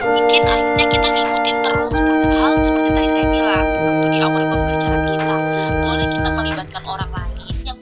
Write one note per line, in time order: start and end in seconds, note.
0.00 1.90 A#3
0.00 1.91 D4
0.00 6.58 A#4
0.00 1.88 F5
1.90 3.76 D#4
1.90 6.61 D#4
1.90 6.61 G5
3.76 6.57 D#3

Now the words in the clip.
bikin akhirnya kita ngikutin terus. Padahal seperti tadi saya bilang waktu di awal pembicaraan kita, boleh kita melibatkan orang lain. Yang